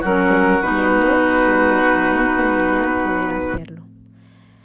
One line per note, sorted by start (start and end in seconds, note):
0.00 0.62 F#3
0.00 0.62 C#4
0.00 3.56 F#4
0.00 0.62 A#4
0.62 3.58 B2
0.62 3.58 D#4
0.62 3.58 B4